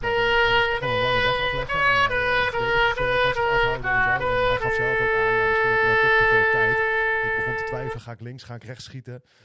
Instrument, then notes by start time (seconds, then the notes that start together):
oboe
0.02 A#4
0.81 B4
1.68 C#5
2.09 B4
2.53 A#4
2.96 B4
3.35 A#4
3.83 F#4
4.19 B4
4.59 A4